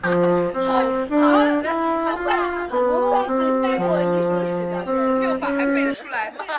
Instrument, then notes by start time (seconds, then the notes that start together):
bassoon
0.03 F3
0.53 C4
1.09 D4
1.65 E4
2.15 F4
2.70 B3
3.27 C4
3.77 F3
4.85 C4
5.42 C#4